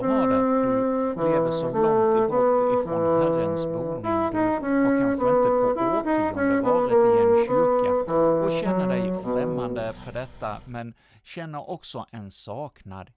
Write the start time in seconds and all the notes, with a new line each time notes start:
0.00 C4
1.15 E3
1.72 A3
2.29 B3
2.84 E3
4.03 E4
4.32 D#4
4.61 C#4
5.17 B3
5.75 E4
6.04 D#4
6.35 C#4
6.62 B3
6.88 A#3
7.46 B3
8.07 E3
8.64 F#3
9.21 B2